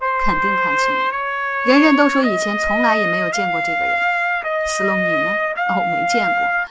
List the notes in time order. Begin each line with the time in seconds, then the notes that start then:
0.00 C5
1.11 C#5
2.23 D#5
3.32 F5
4.43 D#5
5.56 F5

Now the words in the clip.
肯定看清了。人人都说以前从来也没有见过这个人。斯隆，你呢？哦，没见过。